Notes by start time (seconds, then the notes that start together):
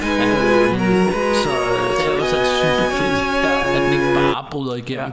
0.00 G#3 D#4 B4 G#5
0.39 F4
0.70 F#3 F#4
0.78 A#4 A#5
1.11 G#3 B4
1.45 A#3 C#5
2.18 B3 D#5 G#5
2.89 C#4 C#5
3.62 C#3 F4
3.99 B4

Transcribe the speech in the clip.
Ja. Øhm, så, Det er så, jeg også altid synes var fedt, Ja. at den ikke bare bryder igennem Ja.